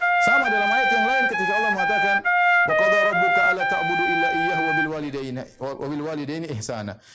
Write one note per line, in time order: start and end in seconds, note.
0.00 0.44 F5
0.44 1.32 G5
1.32 1.76 G#5
1.77 2.21 G5
2.23 2.68 F5
2.68 3.12 D#5
3.12 3.56 F5
3.59 4.92 G5